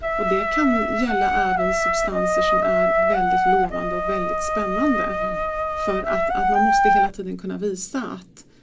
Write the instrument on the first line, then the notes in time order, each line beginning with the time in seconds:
flute
0.01 E5
1.06 F#5
1.57 E5
2.11 D#5
2.61 E5
3.13 F#5
3.69 D#5
6.04 E5
6.30 F#5
6.54 G5